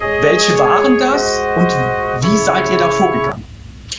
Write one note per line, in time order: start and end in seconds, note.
0.00 2.20 G#3
0.00 1.10 G#4
0.00 1.09 C#5
0.00 0.54 D#5
0.54 1.10 C#5
1.09 2.22 F#4
1.09 2.20 C5
1.09 2.22 D#5
2.20 3.31 C#3
2.20 3.32 E4
2.20 3.32 G#4
2.20 3.32 C#5